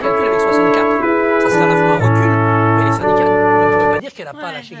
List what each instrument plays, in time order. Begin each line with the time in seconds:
0.00 tuba C#4, trombone E4, horn A4, trumpet C#5
0.49 tuba D4
1.00 tuba E4, horn G#4, trumpet B4
1.50 tuba E3, trombone D4
1.99 tuba A2, trombone C#4, horn E4, trumpet A4
2.99 tuba F#3, trombone D4, horn A4, trumpet D5